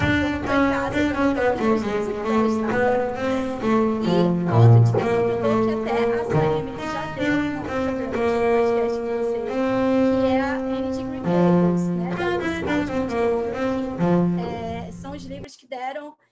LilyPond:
\new Staff \with { instrumentName = "double bass" } { \time 4/4 \tempo 4 = 133 d'4 cis'4 d'8 cis'8 b8 a8 | gis4 a4 b4 c'4 | a4 f4 ais,4 ais4 | a4 ais4 dis4 dis'4 |
d'4 c'4 ais2~ | ais4 c'2.~ | c'4 f2 f'8 e'8 | d'8 c'8 ais4 c'4 f4 | }